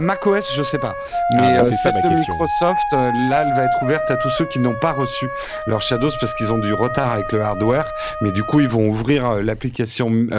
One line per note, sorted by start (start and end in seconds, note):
0.00 1.09 C#5
1.10 1.65 F5
1.69 2.22 F#5
2.22 3.30 G#5
3.30 3.82 F5
3.82 4.36 D#5
4.36 5.45 C#5
5.49 8.76 D#5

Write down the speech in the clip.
macOS, je sais pas, mais ah, bah, celle de Microsoft, là, elle va être ouverte à tous ceux qui n'ont pas reçu leur Shadows parce qu'ils ont du retard avec le hardware, mais du coup ils vont ouvrir l'application